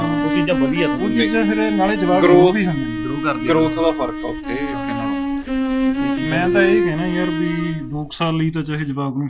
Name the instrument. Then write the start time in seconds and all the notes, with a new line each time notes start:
viola
0.00 D4
0.48 C4
0.75 D4
0.98 D#4
1.95 D4
2.47 D#4
4.43 C#4
5.46 C4
5.95 C#4
6.16 D#4
6.43 F4
6.92 D#4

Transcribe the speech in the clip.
ਉਹ ਚੀਜ਼ਾਂ ਵਧੀਆ ਉਹ ਚੀਜ਼ਾਂ ਫਿਰ ਨਾਲੇ ਜਵਾਕ Growth- grow ਵੀ ਹੁੰਦੇ ਨੇ। ਗਰੋ ਕਰਦੇ। ਗਰੋਥ ਦਾ ਫ਼ਰਕ ਆ ਉੱਥੇ ਇੱਥੇ ਨਾਲੋਂ। ਇਹ ਚੀਜ਼ਾਂ ਮੈਂ ਤਾਂ ਇਹ ਕਹਿਣਾ ਯਾਰ ਵੀ 2 ਸਾਲ ਲਈ ਤਾਂ ਚਾਹੇ ਜਵਾਕ ਨੂੰ